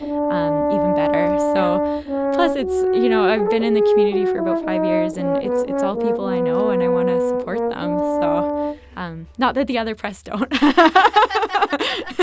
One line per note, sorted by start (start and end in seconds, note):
0.00 2.05 D4
2.05 2.57 C#4
2.58 3.35 F#4
3.35 3.46 G#4
3.46 3.59 A4
3.61 4.11 G#4
4.11 4.36 F#4
4.36 4.61 E4
4.61 5.13 D#4
5.17 5.41 C#4
5.41 5.65 B3
5.65 5.91 C#4
5.93 6.19 A#3
6.19 7.48 B3
7.49 7.74 A#3
7.75 8.78 D4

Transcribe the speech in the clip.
um, even better. So, plus it's you know i've been in the community for about five years and it's it's all people i know and i want to support them so um, not that the other press don't